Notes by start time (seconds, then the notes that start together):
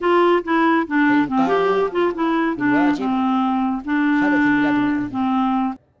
0.00 F4
0.44 E4
0.87 D4
1.27 C4
1.47 G4
1.91 F4
2.14 E4
2.56 D4
2.97 C4
3.84 D4
5.10 C4